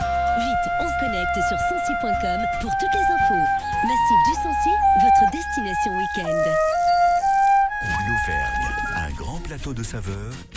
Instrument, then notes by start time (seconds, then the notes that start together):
flute
0.00 F5
2.64 G5
3.61 G#5
3.85 A#5
4.34 G#5
4.82 G5
5.30 G#5
6.24 D#5
6.72 F5
7.20 G5
7.68 G#5